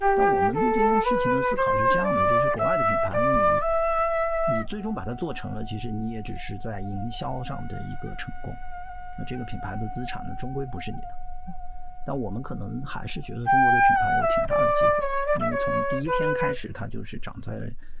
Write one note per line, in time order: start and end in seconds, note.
0.00 0.52 G4
0.54 1.04 A4
1.04 1.55 B4
1.56 2.04 C5
2.04 2.56 D5
2.58 3.09 E5
3.12 3.60 D5
3.60 4.64 E5
4.64 13.43 F#5
13.45 13.95 G5
13.95 14.21 F#5
14.21 14.47 E5
14.49 15.00 D5
15.00 15.26 C#5
15.26 15.39 D5
15.39 15.51 E5
15.51 16.03 C#5
16.06 16.58 B4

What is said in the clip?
但我们对这件事情的思考是这样的：，就是国外的品牌，你。你最终把它做成了，其实你也只是在营销上的一个成功。那这个品牌的资产呢，终归不是你的。但我们可能还是觉得中国的品牌有挺大的机会，因为从第一天开始，它就是长在